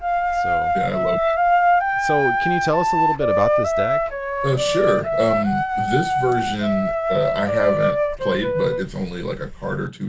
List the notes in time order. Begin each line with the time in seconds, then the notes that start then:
0.00 F5
0.91 E5
1.36 F5
1.80 G5
2.71 A5
3.19 D5
3.63 E5
4.10 C#5
4.56 D5
5.03 E5
5.43 F#5
6.60 E5
7.46 D5
8.19 C5
8.40 B4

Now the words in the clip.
So yeah, I love it. So can you tell us a little bit about this deck? Uh, sure. Um, this version uh, I haven't played, but it's only like a card or two